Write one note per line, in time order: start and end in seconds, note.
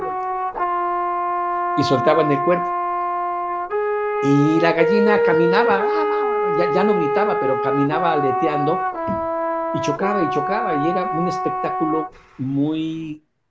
0.00 0.53 F#4
0.57 3.69 F4
3.69 4.75 G#4
4.77 5.78 A#4
5.78 7.89 G#4
7.90 8.93 F#4
8.93 9.99 E4
10.01 12.11 F#4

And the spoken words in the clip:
golpe. Y soltaban el cuerpo. Y la gallina caminaba, ah, ya, ya no gritaba, pero caminaba aleteando y chocaba y chocaba y era un espectáculo muy